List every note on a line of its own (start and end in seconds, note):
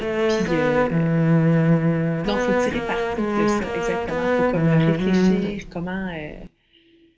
0.00 0.45 A3
0.46 0.90 B3
0.90 2.24 E3
2.24 2.70 B3
2.73 3.17 A#3
3.17 3.62 G#3
3.62 4.08 A#3
4.09 4.54 B3
4.54 4.98 E3
4.98 5.43 F#3